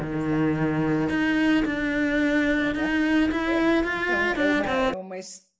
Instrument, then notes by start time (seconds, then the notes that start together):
cello
0.00 D#3
1.09 D#4
1.64 D4
2.74 D#4
3.31 E4
3.84 F4
4.35 D4
4.67 C4